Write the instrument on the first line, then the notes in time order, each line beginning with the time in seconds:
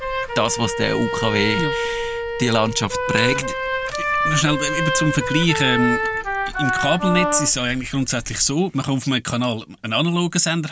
oboe
0.00 C5
0.28 A#4
2.89 B4
3.41 C5
3.91 D5
4.46 C5
5.19 B4
5.48 A4
6.24 G4
6.53 F#4
6.98 D4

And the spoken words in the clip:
das, was der UKW ja. die Landschaft prägt. Noch schnell eben zum Vergleich. Ähm, Im Kabelnetz ist es eigentlich grundsätzlich so, man kann auf einem Kanal einen analogen Sender